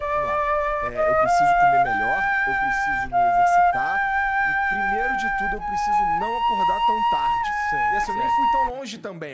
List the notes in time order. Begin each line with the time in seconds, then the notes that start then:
0.00 D5
0.94 D#5
1.25 F5
1.84 G5
3.11 F5
3.71 G5
5.58 G#5
6.19 A#5
7.43 G#5
8.06 A#5